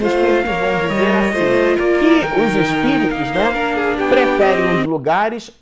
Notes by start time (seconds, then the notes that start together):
0.00 A3 F4 C5 F5
0.45 A#3 A#4 C#5
0.89 G3 D#5
1.32 A3 F4 C5
1.76 A#3 A#4 D5
2.19 D#3 D#4 G5
3.10 A#3 F5
3.33 C5
3.53 D4 A#4
3.75 G#4
3.96 B3 G4 G5
4.40 C4 D#5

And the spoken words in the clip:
espíritos vão dizer assim: que os espíritos, né, preferem os lugares